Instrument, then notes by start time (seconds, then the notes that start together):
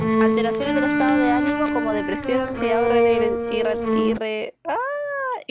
double bass
0.00 A3
0.64 D4
2.23 C4
2.56 A#3
3.84 A3